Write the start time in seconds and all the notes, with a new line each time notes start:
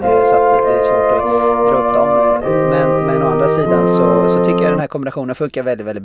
0.00 A3 F4 C5 F5
0.63 D#5
1.18 A#3 A#4 D5
1.82 D5
2.40 D#3 G4 C5 D#5
3.03 A#4
3.62 F3 C4 A4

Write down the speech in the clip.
Eh, så att det är svårt att dra upp dem. Men, men å andra sidan så, så tycker jag den här kombinationen funkar väldigt, väldigt